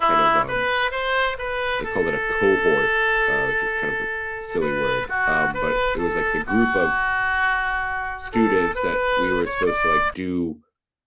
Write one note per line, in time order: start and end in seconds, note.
0.00 0.44 E4
0.47 0.91 B4
0.91 1.37 C5
1.38 1.83 B4
1.83 4.60 A4
4.60 5.07 B4
5.09 5.54 F#4
5.54 5.98 B4
5.98 6.44 A4
6.46 8.31 F#4
8.32 8.75 A4
8.75 9.44 B4
9.45 9.66 C#5
9.66 10.12 D5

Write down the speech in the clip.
kind of um, they called it a cohort, uh, which is kind of a silly word. Um, but it was like the group of students that we were supposed to like do.